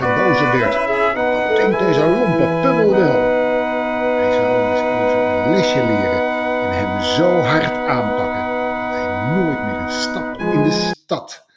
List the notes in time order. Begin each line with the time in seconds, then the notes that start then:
0.00 B3 F#4 B4 D5
0.58 C#4 E4 E5
0.87 G#4
1.14 B3 D#4 B4 F#5
1.47 A3
1.71 G#3 E4 G#5
2.04 F#3
2.29 E3
2.87 B3 D#4 F#5
10.38 F3 G#3 G#5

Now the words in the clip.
en bozer werd. Wat denkt deze lompe pummel wel? Hij zou hem eens even een lesje leren en hem zo hard aanpakken dat hij nooit meer een stap in de stad